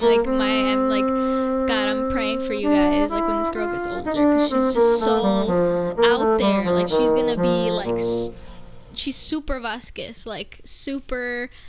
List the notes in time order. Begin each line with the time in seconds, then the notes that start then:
0.00 A#3
0.24 C4
2.61 D4
3.09 E4
3.54 F4
4.05 D#4
4.15 D4
4.49 C4
4.74 A#3
4.99 A3
5.21 G3
5.46 F3
5.96 A#3
6.17 A3
6.39 G3
6.63 F3
6.89 D#3
7.35 F3
7.82 A#2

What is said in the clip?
Like my I'm like God, I'm praying for you guys. Like when this girl gets older, because she's just so out there. Like she's gonna be like. s She's super Vasquez, like super,